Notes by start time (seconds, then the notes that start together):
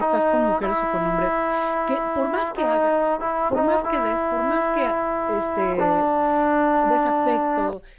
0.00 D#4
0.62 E4
2.56 D#4
3.19 E4
3.54 D#4
3.84 E4
5.79 D4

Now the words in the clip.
estás con mujeres o con hombres que por más que hagas, por más que des, por más que este des afecto,